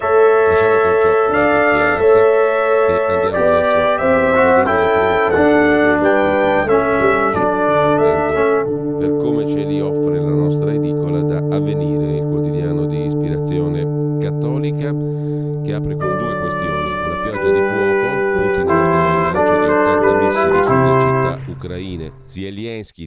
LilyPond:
<<
  \new Staff \with { instrumentName = "trumpet" } { \time 4/4 \tempo 4 = 90 e''2 f''4 e''4~ | e''4 d''4 e''4 g''4 | fis''4 g''4 e''4 d''4 | e''4 fis''2.~ |
fis''1~ | fis''1 | d''2 b'2 | c''4 d''8 c''8 b'4 c''4 | }
  \new Staff \with { instrumentName = "horn" } { \time 4/4 cis''2 d''4 cis''4~ | cis''4 d''4 c''4 a'4~ | a'4 b'4 a'2~ | a'1~ |
a'1~ | a'1~ | a'2 g'2~ | g'4 a'4. g'4. | }
  \new Staff \with { instrumentName = "trombone" } { \time 4/4 a'1~ | a'4 g'4. fis'8 e'4 | d'2 cis'4 d'4~ | d'8 cis'8 d'2.~ |
d'1~ | d'1~ | d'1 | e'4 d'4. e'16 f'16 e'4 | }
  \new Staff \with { instrumentName = "tuba" } { \time 4/4 a2 d'4 a4~ | a4 b4 c'4 cis'4 | d'4 g4 a8 g8 fis8 d8 | a4 d2.~ |
d1~ | d1 | fis2 g4. fis8 | e4 fis4 g4 c4 | }
>>